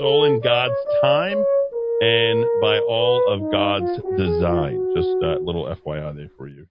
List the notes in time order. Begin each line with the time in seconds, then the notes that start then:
0.00 A4
0.42 D5
0.63 C#5
0.85 D5
1.28 C#5
1.72 A#4
2.96 B4
3.36 D#4
3.77 F4
4.03 F#4
4.23 G#4
4.47 F4
4.67 F#4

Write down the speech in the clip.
all in God's time and by all of God's design. Just that little FYI there for you.